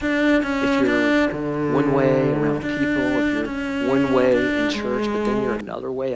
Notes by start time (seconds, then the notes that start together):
0.01 D4
0.42 C#4
0.86 D4
1.31 D3
2.62 D4
3.45 C#4
4.32 D4
4.73 G#3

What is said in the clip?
if you're one way around people, if you're one way in church, but then you're another way